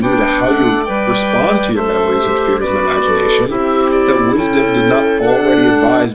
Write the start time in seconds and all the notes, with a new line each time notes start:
0.00 B3 D4 D5 G5
0.42 A3 F#5
0.84 G3 B4 G5
1.74 A3 A4 C5 E5
2.18 G4
2.60 B3 F#4 B4 D5
3.06 A4
3.47 C4 E4 G4 E5
3.91 D5
4.35 C#4 A4 G5
5.22 D4 F#5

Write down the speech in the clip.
new to how you respond to your memories and fears and imagination that wisdom did not already advise